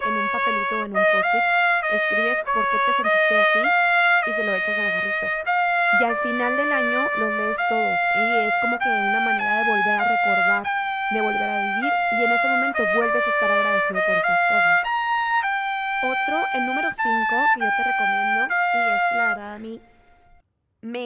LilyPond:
\new Staff \with { instrumentName = "trumpet" } { \time 4/4 \tempo 4 = 99 cis''4. dis''8 f''4 dis''4 | cis''4 dis''4 f''4 dis''4~ | dis''4 f''4 d''2~ | d''8 f''2 g''4 gis''8~ |
gis''8 f''4 g''2 f''8~ | f''4 dis''8 d''4. dis''8 f''8~ | f''8 ais''4 g''2~ g''8 | a''4 g''4. f''4. | }